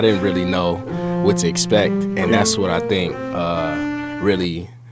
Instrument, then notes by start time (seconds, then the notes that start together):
double bass
0.00 C4
0.90 F3
1.78 G3
2.24 A3
2.63 A#3
3.12 C4
3.54 D4